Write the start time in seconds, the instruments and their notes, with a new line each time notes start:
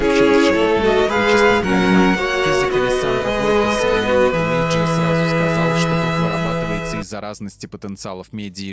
0.00 cello C#4, viola E4, violin G#4 C#5
0.52 cello A3, violin A4
0.82 viola F#4, violin D#5
1.07 cello G#3, viola G#4, violin B4 F5
1.62 cello F#3, viola C#4, violin A#4 F#5
2.15 cello A#3, viola F#4, violin C#5
2.70 cello B3, violin B4 D#5
2.99 cello A3
3.23 cello G#3, viola G#4
3.78 cello B3, viola A4
4.08 viola F#4
4.32 cello E3, viola G#4, violin E5